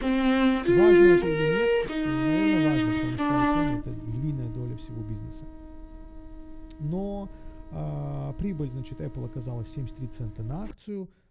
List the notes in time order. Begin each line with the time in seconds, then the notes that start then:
0.01 C4
0.65 F4
1.22 A#4
1.88 D#4
3.18 D4
3.80 D#4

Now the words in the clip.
важно это или нет? Наверное, важно, потому что iPhone это львиная доля всего бизнеса. Но а, прибыль, значит, Apple оказалась 73 цента на акцию,